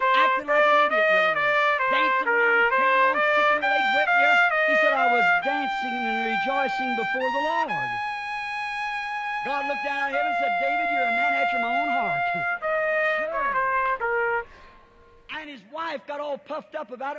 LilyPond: \new Staff \with { instrumentName = "trumpet" } { \time 4/4 \tempo 4 = 133 c''4 d''4 dis''4 d''4 | c''4 ais'4 c''4 d''4 | g''4 f''4 dis''4 f''4 | g''1 |
ais''4 gis''2.~ | gis''2~ gis''8 f''4.~ | f''1 | dis''4. cis''8 c''4 ais'4 | }